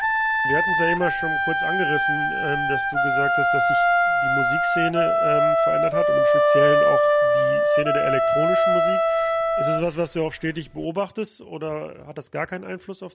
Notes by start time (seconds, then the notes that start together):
0.00 A5
0.99 G5
2.94 F5
4.93 E5
5.92 D5
7.84 E5